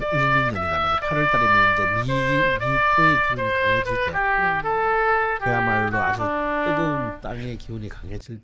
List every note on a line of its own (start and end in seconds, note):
0.00 0.51 D5
0.54 1.01 E5
1.01 2.03 D5
2.08 2.59 C5
2.59 3.36 D5
3.37 3.85 C5
3.85 4.11 B4
4.13 4.63 G4
4.63 5.40 A4
5.40 5.91 G4
5.91 6.17 F#4
6.18 7.20 D4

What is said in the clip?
거 을민년이란 말이에요. 8월 달이면 이제 미 미토의 기운이 강해질 때 네. 그야말로 아주 뜨거운 땅의 기운이 강해질